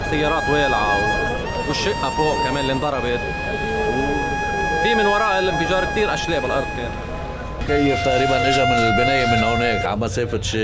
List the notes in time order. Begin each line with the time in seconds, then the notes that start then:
0.00 G#5
1.45 A#5
2.93 G#5
7.67 F5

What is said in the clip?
كيف تقريبا اجى من البنايه من هناك على مسافه